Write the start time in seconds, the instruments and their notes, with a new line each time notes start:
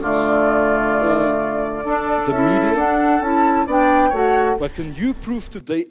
0.00 bassoon D3, clarinet A3, oboe F4, flute D5
1.84 bassoon D4, clarinet D4, oboe A4
2.29 bassoon C#4, clarinet E4, flute E5
2.75 bassoon D4, clarinet D4, flute F#5
3.20 bassoon C#4, clarinet E4, flute A5
3.66 bassoon B3, clarinet D4, oboe D5, flute G5
4.09 bassoon A3, clarinet F#4, oboe C#5, flute F#5